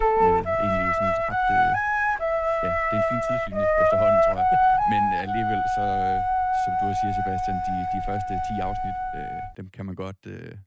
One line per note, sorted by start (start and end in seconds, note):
0.00 0.42 A4
0.44 1.30 E5
1.30 1.74 F#5
1.74 2.17 G#5
2.19 3.49 E5
3.52 3.90 D#5
3.90 4.33 E5
4.35 4.77 F#5
4.77 5.21 G#5
5.21 9.55 F#5